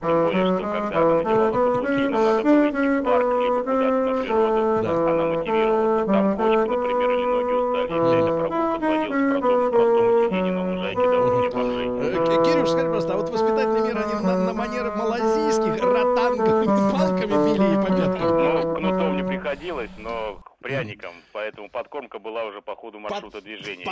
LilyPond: \new Staff \with { instrumentName = "bassoon" } { \time 4/4 \tempo 4 = 99 e8 fis8 gis8 e8 a8 b8 cis'8 a8 | d'8 cis'8 b4 c'4 a4 | e4 a4 g8 a8 b4~ | b4 e4 e'8 dis'8 cis'8 b8 |
ais4 fis4 b4 b,4 | e2 a4 gis8 fis8 | gis4 a4 b4 a8 g8 | fis8 d8 g8 fis8 e4 fis4 | }